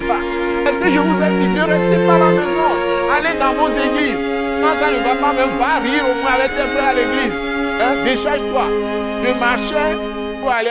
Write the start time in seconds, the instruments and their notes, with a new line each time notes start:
0.00 cello A#3, viola C#4, violin F4 A#4
0.81 cello F#3, violin A#4
1.60 cello F3, viola F4, violin A4 C5
2.41 cello A#3, violin A#4 C#5
3.23 cello C4, viola D#4, violin G#4 D#5
4.06 viola C#4, cello C#4, violin F5
4.84 cello C4
5.65 cello A#3, violin A#4 F#5
6.48 cello C4, viola D#4, violin G#4
7.28 viola C#4, cello C#4, violin F5
8.11 cello G#3, viola C4, violin D#5